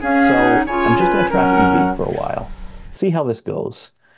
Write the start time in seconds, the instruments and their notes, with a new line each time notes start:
0.00 clarinet C#4, bassoon C#4, oboe G#4, flute F5
0.31 clarinet D#4, flute F#5
0.65 bassoon C#3, clarinet F4, oboe C#5, flute G#5
0.99 oboe B4
1.29 bassoon F#3, clarinet C#4, oboe A#4, flute F#5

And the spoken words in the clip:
So I'm just going to track EV for a while, see how this goes.